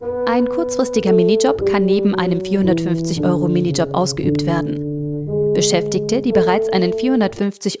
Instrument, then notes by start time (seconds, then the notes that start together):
tuba
0.00 B3
1.04 A3
1.59 G3
2.10 F#3
2.63 E3
3.16 D3
3.65 C#3
4.22 D3
5.26 G#3
6.28 A3